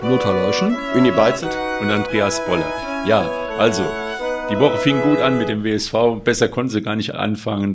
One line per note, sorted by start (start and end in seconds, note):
0.00 0.69 B3
0.00 0.70 F#4
0.00 0.71 B4
0.00 0.69 D5
0.69 1.39 C#4
0.69 1.41 E4
0.69 1.41 C#5
0.69 1.39 E5
1.41 2.11 D#4
1.41 2.10 F#4
1.41 2.81 B4
1.41 2.07 F#5
2.07 4.19 E4
2.07 2.43 E4
2.07 3.47 G#5
2.43 2.78 D#4
2.81 3.15 C#4
2.81 4.18 C#5
3.15 3.47 B3
3.47 4.17 A3
3.47 4.53 F#5
4.17 4.87 B3
4.17 4.86 D#4
4.17 5.57 B4
4.53 5.58 E5
4.86 5.58 E3
4.86 5.56 G#4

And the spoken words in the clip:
Lothar Leuschen. Uni Beizet. Und Andreas Boller. Ja, also, die Woche fing gut an mit dem WSV. Besser konnte sie gar nicht anfangen.